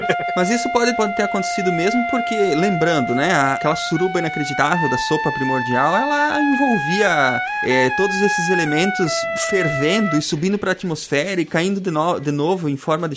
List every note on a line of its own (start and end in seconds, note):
0.00 3.94 F5
3.94 4.72 F#5
4.72 6.30 A5
6.30 7.09 G#5
7.09 7.46 F#5
7.46 7.66 G#5
7.69 7.88 A5
7.88 8.66 G#5
8.66 9.05 F#5
9.05 10.24 E5